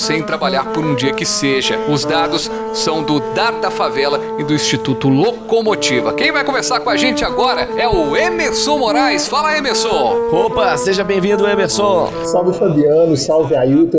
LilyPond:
\new Staff \with { instrumentName = "bassoon" } { \time 4/4 \tempo 4 = 149 a8 gis8 fis8 a8 b8 a8 gis4 | a4 d4 a2~ | a1~ | a2 d2~ |
d4 d'4 b4 a4~ | a2 d'4 gis4 | a4 ais4 b4 gis4 | a4 a,4 e2 | }